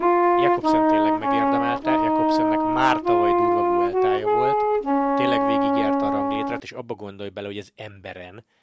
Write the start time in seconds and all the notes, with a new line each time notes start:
0.00 F4
0.61 D#4
1.19 C#4
1.81 D#4
3.01 F4
3.89 F#4
4.21 G#4
4.80 C#4